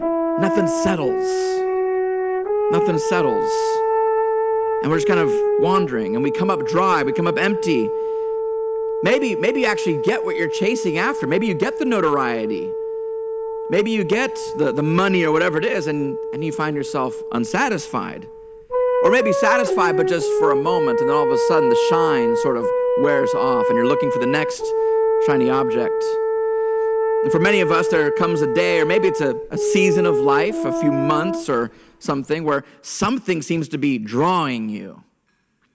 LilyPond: \new Staff \with { instrumentName = "horn" } { \time 4/4 \tempo 4 = 61 e'4 fis'4. gis'8 a'4~ | a'4 gis'4 a'2~ | a'1~ | a'1~ |
a'2. b'8 cis''8 | fis'8 gis'8 ais'2 b'4~ | b'4 a'2.~ | a'2 gis'4 e'4 | }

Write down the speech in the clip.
nothing settles. Nothing settles. And we're just kind of wandering, and we come up dry, we come up empty. Maybe, maybe you actually get what you're chasing after. Maybe you get the notoriety. Maybe you get the, the money or whatever it is, and, and you find yourself unsatisfied. Or maybe satisfied, but just for a moment, and then all of a sudden the shine sort of wears off, and you're looking for the next shiny object. And for many of us, there comes a day, or maybe it's a, a season of life, a few months or something, where something seems to be drawing you.